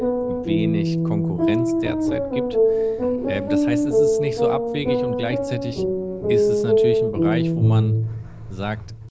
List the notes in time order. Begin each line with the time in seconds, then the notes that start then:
0.00 B3
0.45 E3
1.38 E4
1.84 D#4
2.07 C#4
2.30 B3
2.52 A3
2.99 B3
3.23 C#4
3.47 D4
3.90 A3
4.37 A#3
4.85 B3
5.29 C#4
5.76 F#3
6.22 G#3
6.67 A3
7.15 E3
7.59 A2